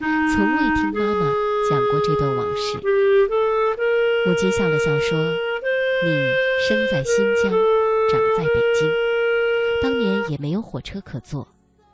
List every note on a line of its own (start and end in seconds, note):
0.00 0.92 D#4
0.92 2.80 G#4
2.82 3.28 G4
3.28 3.75 A4
3.77 5.62 A#4
5.62 7.02 C5
7.04 7.50 A#4
7.50 8.42 A4
8.42 10.29 A#4